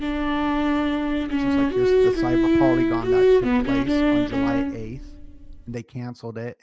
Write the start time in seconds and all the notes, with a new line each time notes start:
0.00 D4
1.30 C#4
1.71 F#4
2.15 E4
3.03 F#4
3.43 B3
3.65 C#4
3.86 D4
4.31 C#4